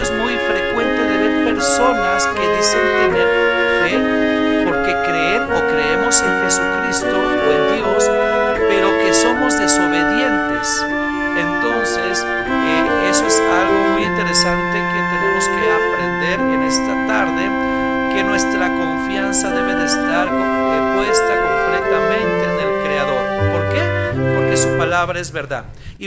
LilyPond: <<
  \new Staff \with { instrumentName = "clarinet" } { \time 4/4 \tempo 4 = 77 cis''4 dis''4 f''4 dis''4 | cis''4 dis''4 f''4 fis''4~ | fis''4 d''4 e''4 cis''4 | fis''4. a''4. g''4~ |
g''2 a''2~ | a''4 g''2.~ | g''2 e''4 f''4 | e''8 d''2~ d''8 c''4 | }
  \new Staff \with { instrumentName = "trumpet" } { \time 4/4 gis'2~ gis'8 cis''8 c''4 | ais'4 gis'2 ais'4~ | ais'4 fis'4 b'4 a'4~ | a'2 d''2 |
c''1~ | c''1~ | c''4 d''4 c''2~ | c''2 b'4 g'4 | }
  \new Staff \with { instrumentName = "cello" } { \time 4/4 f'4 dis'4 cis'8 gis'4 fis'8 | f'4 dis'4 cis'2~ | cis'4 d'8 cis'8 b4 e'4 | d'2 f'2 |
e'8 d'8 e'4 f'2~ | f'4 e'2.~ | e'4 d'4 g'4 f'8 g'8 | a'4 g'4. f'8 e'4 | }
  \new Staff \with { instrumentName = "tuba" } { \time 4/4 cis'4 c'4 cis'4 gis4 | ais4 c'4 cis'4 ais4 | fis4 b8 a8 gis4 a4 | d'2. ais4 |
c'8 ais8 a8 g8 f4. g8 | a8 f8 c'2.~ | c'4 b4 c'4 a4 | g8 f8 g4 g,4 c4 | }
>>